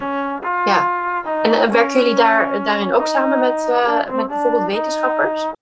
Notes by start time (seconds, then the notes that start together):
0.00 C#4
0.43 F4
1.25 D#4
1.70 C#4
2.97 D#4
3.86 D4
4.08 C4
4.29 D4
4.72 D#4